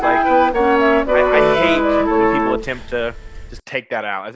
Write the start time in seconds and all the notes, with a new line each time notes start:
0.00 E4 G#4 G5
0.25 B3 B4
0.52 A#3 C#4 C#5 F#5
0.79 E5
1.06 B3 F#4 B4 D5
1.31 A3
1.54 G#3 E4 E5
1.82 D5
2.05 A3 A4 C#5